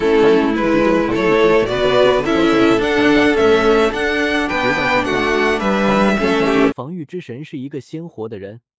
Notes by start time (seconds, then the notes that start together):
0.00 A3 C#4 E4 A4
0.54 G#3 E4 B4
1.10 A3 A4 C#5
1.65 B3 F#4 B4 D5
2.24 C#4 E4 A4 E5
2.77 D4 F#5
3.34 A3 C#4 E5
3.92 D4 F#5
4.48 B3 B4 G5
5.04 A3 F#4 F#5
5.59 G3 B4 E5
6.18 A3 C#4 A4
6.45 G4